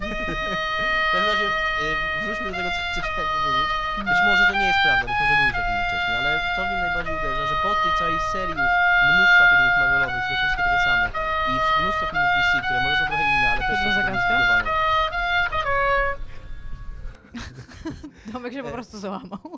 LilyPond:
\new Staff \with { instrumentName = "oboe" } { \time 4/4 \tempo 4 = 119 dis''1~ | dis''4 f''4 dis''2 | f''4 g''4 gis''4 f''4~ | f''2 dis''2~ |
dis''4 f''2. | fis''4 f''4 dis''2 | f''4 fis''4 gis''4 fis''4 | f''4 dis''4 f''8. dis''16 cis''4 | }